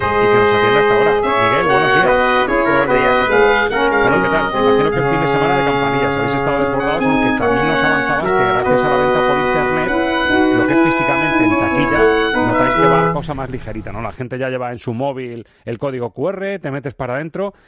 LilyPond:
<<
  \new Staff \with { instrumentName = "oboe" } { \time 4/4 \tempo 4 = 146 dis''2. e''4 | fis''4 dis''4 cis''4 dis''4 | f''4 fis''8 f''8 dis''2 | f''1~ |
f''8 fis''8 gis''4 fis''2 | e''4 dis''2. | fis''2 gis''2~ | gis''4 fis''4. e''4. | }
  \new Staff \with { instrumentName = "trumpet" } { \time 4/4 c''2. cis''4~ | cis''4 b'4 gis'8 ais'8 b'4~ | b'4 ais'2 gis'4~ | gis'1~ |
gis'2 cis''2 | ais'4 b'2.~ | b'1 | cis''2 b'2 | }
  \new Staff \with { instrumentName = "saxophone" } { \time 4/4 gis'1 | fis'2 e'4 fis'4 | gis'4 cis'2 c'4 | cis'1~ |
cis'4 dis'4 cis'2 | fis'1 | e'4 fis'4 e'2~ | e'2 dis'4 gis'4 | }
  \new Staff \with { instrumentName = "tuba" } { \time 4/4 gis2. cis'4 | ais4 b4 cis'4 b4 | gis4 ais8 gis8 fis4 gis4 | cis1 |
cis'4 c'4 ais2 | fis4 b2. | cis'4 dis'4 e'4. dis'8 | cis'8 b8 a4 b4 e4 | }
>>